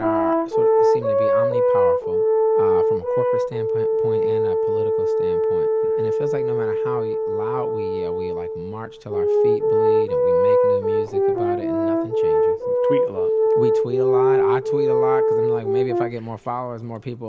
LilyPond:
\new Staff \with { instrumentName = "horn" } { \time 4/4 \tempo 4 = 119 e'4 a'4 cis''4 b'4 | a'2 b'4 a'4~ | a'1~ | a'1~ |
a'2 gis'4 a'4 | b'4. a'8 g'8 f'8 e'4 | a'4 b'4 a'4. g'8~ | g'4 a'2 g'8 f'8 | }